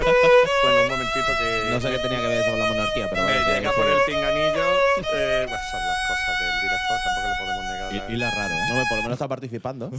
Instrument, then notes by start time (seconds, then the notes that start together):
violin
0.01 B4
0.45 C#5
0.89 E5
1.80 D#5
3.14 E5
3.64 C#5
4.10 D#5
4.55 C#5
5.03 D#5
5.46 F#5
8.18 G#5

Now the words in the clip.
bueno, un momentito que. No sé me- qué tenía que ver eso con la monarquía, pero Me vale. que llega por el pinganillo. Eh, son las cosas del director, tampoco le podemos negar. Y, la- y la raro, ¿eh? Hombre, por lo menos está participando.